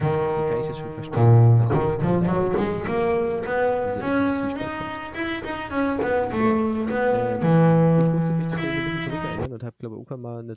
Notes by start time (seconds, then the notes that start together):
0.00 D#3
1.14 A#2
1.72 D#3
2.02 F3
2.25 F#3
2.57 G#3
2.87 A#3
3.45 B3
4.00 C#4
4.56 D#4
5.14 E4
5.43 D#4
5.70 C#4
6.02 B3
6.32 A3
6.89 B3
7.42 E3
8.57 E4
9.10 D#4